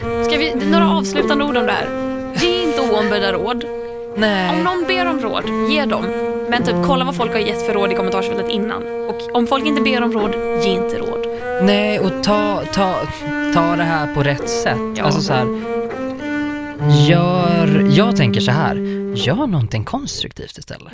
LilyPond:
\new Staff \with { instrumentName = "double bass" } { \time 4/4 \tempo 4 = 100 ais4 g4 a8 b8 c'4 | ais2. dis'4 | c'4 a4 ais4 f4 | ais1 |
a4 ais2 b4 | c'8 d'8 dis'4 d'2 | ais8 a8 g8 a8 ais8 c'8 d'4 | d4 g2. | }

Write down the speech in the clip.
Ska vi, några avslutande ord om det här. Ge inte oombedda råd. Nej. Om någon ber om råd, ge dem. Men typ kolla vad folk har gett för råd i kommentarsfältet innan. Och om folk inte ber om råd, ge inte råd. Nej, och ta, ta, ta det här på rätt sätt. Ja. Alltså så här, gör, jag tänker så här, gör någonting konstruktivt istället.